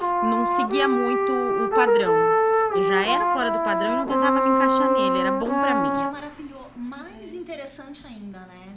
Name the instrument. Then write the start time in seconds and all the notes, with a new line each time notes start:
trombone
0.00 F4
0.69 G4
1.71 A4
1.86 A#4
2.04 A4
2.71 G4
3.07 F4
3.39 E4
4.09 C4
5.46 C#4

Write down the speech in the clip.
não seguia muito o padrão. Eu já era fora do padrão e não tentava me encaixar nele, era bom para mim. Que é maravilhoso, mais interessante ainda, né?